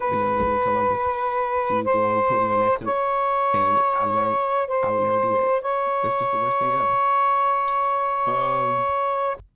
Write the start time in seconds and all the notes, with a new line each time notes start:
0.00 B4
1.84 C5
2.84 C#5
4.67 C5
5.61 C#5